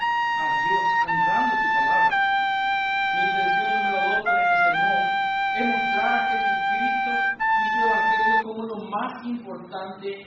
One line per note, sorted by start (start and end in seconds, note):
0.00 1.05 A#5
1.07 2.11 A5
2.11 4.21 G5
4.25 4.73 F5
4.73 7.36 G5
7.39 8.43 A5